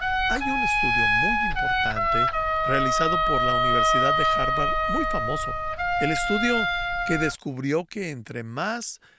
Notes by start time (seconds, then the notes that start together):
0.00 F#5
0.40 G#5
1.55 F#5
1.94 E5
2.32 D#5
5.77 F5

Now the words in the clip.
Hay un estudio muy importante realizado por la Universidad de Harvard, muy famoso. El estudio que descubrió que entre más